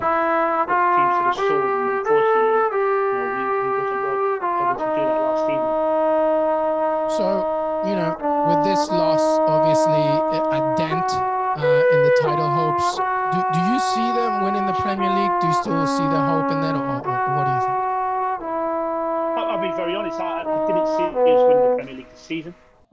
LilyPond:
\new Staff \with { instrumentName = "trombone" } { \time 4/4 \tempo 4 = 88 e'4 f'4 g'4 a'4 | g'2~ g'8 f'8 dis'4~ | dis'1 | d'4 dis'2. |
fis'4 b'4 f'4 fis'4~ | fis'2 f'4 cis'4~ | cis'4 fis'2 e'4~ | e'2 dis'4 b4 | }